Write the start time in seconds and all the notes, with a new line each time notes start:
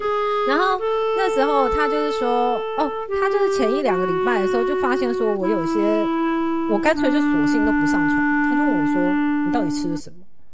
0.00 G#4
0.78 A4
3.08 G4
3.84 F#4
5.40 E4
6.92 D4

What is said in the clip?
然后那时候他就是说，哦，他就是前一两个礼拜的时候就发现说我有些，我干脆就索性都不上传了。他就问我说：“你到底吃了什么？”